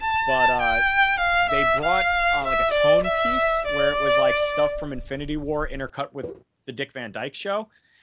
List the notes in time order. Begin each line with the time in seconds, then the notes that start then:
0.00 A5
0.59 G5
1.17 F5
1.48 E5
1.82 F5
2.44 E5
2.71 D5
3.03 E5
3.64 D5